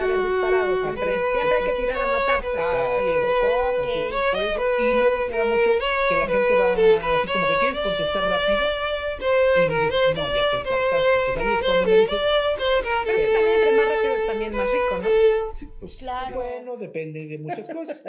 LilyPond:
\new Staff \with { instrumentName = "violin" } { \time 4/4 \tempo 4 = 124 fis'2 b'2 | cis''4 b'2.~ | b'8 cis''8 dis''8 b'4. ais'4 | cis''4 b'4 a'8 b'8 cis''4 |
d''2. c''4 | ais'8 c''8 d''4 c''4. ais'8 | c''8 a'8 d''4 c''8 ais'8 a'4~ | a'2 b'4 a'4 | }